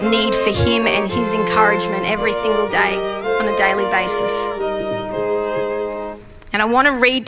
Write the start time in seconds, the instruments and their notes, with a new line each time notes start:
0.00 tuba A3, trombone C4, violin C5 F5
0.29 violin D#5
0.53 tuba A#3, trombone C#4, violin F4 C#5
0.82 trombone D#4, violin G4
1.07 tuba F3, trombone F4, violin A4 C5
2.16 tuba A#3, violin A#4 D5
2.41 tuba A3
2.69 tuba G3, trombone G4, violin D#5
3.21 tuba A3, trombone F4, violin C5 F5
3.48 violin D#5
3.75 tuba A#3, violin A#4 D5
4.05 tuba G#3
4.55 tuba G3, trombone D#4, violin D#5
5.10 tuba G#3, violin G#4 C5